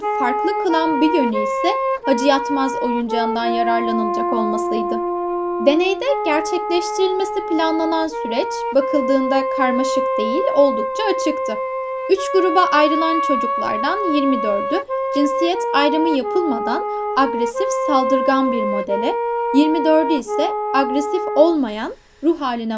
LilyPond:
\new Staff \with { instrumentName = "saxophone" } { \time 4/4 \tempo 4 = 89 gis'4 ais'4 c''4 ais'4~ | ais'8 a'8 f'2.~ | f'4 gis'2. | ais'4 c''2.~ |
c''2 cis''2~ | cis''2 c''4 ais'4 | gis'4. ais'8 c''2 | ais'2 gis'2 | }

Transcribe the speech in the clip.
farklı kılan bir yönü ise Hacı Yatmaz oyuncağından yararlanılacak olmasıydı. Deneyde gerçekleştirilmesi planlanan süreç bakıldığında karmaşık değil oldukça açıktı. 3 gruba ayrılan çocuklardan 24'ü cinsiyet ayrımı yapılmadan agresif saldırgan bir modele, 24'ü ise agresif olmayan ruh haline